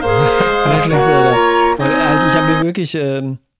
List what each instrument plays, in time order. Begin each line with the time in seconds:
0.00 bassoon A#3, clarinet G#4, oboe C5, flute F5
0.46 bassoon G#3
0.88 bassoon A#3, clarinet F#4, oboe C#5, flute F#5
1.31 clarinet F4, flute A#5
1.77 bassoon C4, clarinet D#4, oboe D#5, flute G#5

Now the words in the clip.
Netflix oder, oder halt, ich habe mir wirklich ähm,